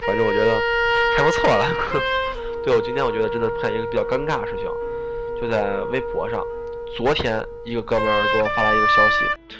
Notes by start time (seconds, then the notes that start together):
0.01 A#4
1.90 C5
2.35 A#4
7.96 C5
8.44 D5